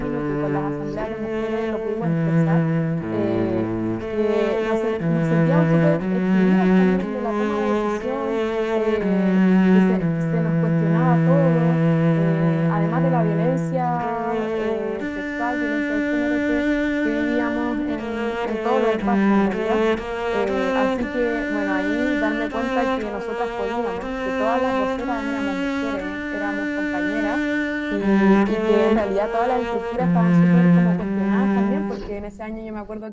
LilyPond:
\new Staff \with { instrumentName = "cello" } { \time 4/4 \tempo 4 = 60 d4 a4 e4 a,4 | a4 e4 fis4 gis4 | a4 fis4 e2~ | e2 a4 d'4~ |
d'2 ais8 a8 g8 a8 | ais8 c'8 d'4. c'8 ais4 | c'4 cis'4 d'2 | g8 a8 ais4 f4 g4 | }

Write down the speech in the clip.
minuto y con las asambleas de mujeres lo pudimos expresar, eh, que nos, nos sentíamos súper excluidas también de la toma de decisión, eh, que, se, que se nos cuestionaba todo, eh, además de la violencia sexual, violencia de género que, que vivíamos en, en todos los espacios en realidad. Eh, así que, bueno, ahí darme cuenta que nosotras podíamos, que todas las voceras éramos mujeres, éramos compañeras, y, y que en realidad todas las estructuras estaban súper como cuestionadas también, porque en ese año yo me acuerdo